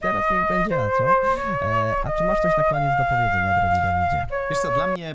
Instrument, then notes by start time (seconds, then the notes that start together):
flute
0.01 D#5
0.70 C5
1.36 C#5
2.05 D#5
2.72 F5
4.30 C#5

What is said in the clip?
teraz niech będzie, a co? E, a czy masz coś na koniec do powiedzenia? Powiedzenia, drogi Dawidzie? Wiesz co, dla mnie